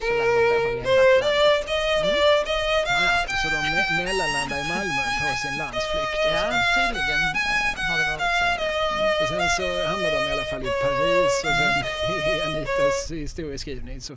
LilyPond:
\new Staff \with { instrumentName = "violin" } { \time 4/4 \tempo 4 = 147 ais'2 c''4 d''4 | dis''4 d''4 dis''4 f''4 | g''2 ais''4 gis''4~ | gis''2 dis''2 |
f''4 fis''4 gis''4 fis''4 | f''4 dis''2 f''8 dis''8~ | dis''2 cis''2 | f''4 dis''2 cis''4 | }